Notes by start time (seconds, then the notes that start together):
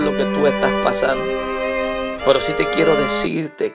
0.00 G3 G4 B4 D5
1.09 C4 C5 D#5
2.17 A#3 G#4 D5 F5
2.73 G#3